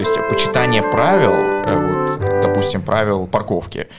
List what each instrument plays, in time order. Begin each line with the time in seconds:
0.00 tuba A3, trombone E4, horn A4, trumpet C5
0.27 tuba G3
0.53 tuba F#3, trombone D4, trumpet D5
0.82 trumpet C5
1.06 tuba G3, horn G4, trumpet B4
1.65 tuba D3, horn F#4, trumpet A4
1.90 trombone C4
2.17 tuba G2, trombone B3, horn D4, trumpet G4